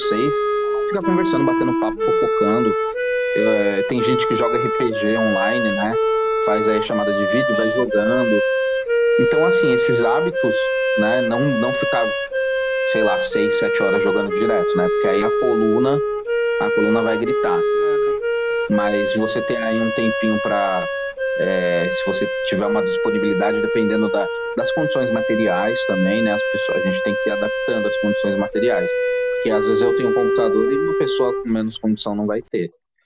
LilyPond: \new Staff \with { instrumentName = "clarinet" } { \time 4/4 \tempo 4 = 61 gis'4 e'4 a'4 b'4 | a'4 cis''4 a'4 d''4 | c''4 ais'4. c''4 cis''8~ | cis''8 c''4 ais'4 gis'4.~ |
gis'8 ais'4 gis'4 ais'8 c''8 cis''8~ | cis''4. c''4. ais'4~ | ais'4 c''2.~ | c''4 b'4 g'2 | }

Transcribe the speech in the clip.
6, fica conversando, batendo papo, uhum. fofocando. É, tem gente que joga RPG online, né? faz aí chamada de vídeo, vai jogando. Então, assim, esses hábitos, né, não, não ficar, sei lá, seis, sete horas jogando direto, né? Porque aí a coluna, a coluna vai gritar. Não. Mas você tem aí um tempinho para, é, se você tiver uma disponibilidade, dependendo da, das condições materiais também, né? As pessoas, a gente tem que ir adaptando as condições materiais. Porque às vezes eu tenho um computador e uma pessoa com menos condição não vai ter